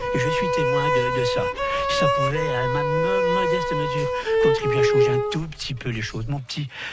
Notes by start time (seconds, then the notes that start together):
0.00 B4
1.56 C#5
2.33 B4
4.24 A4
4.60 G#4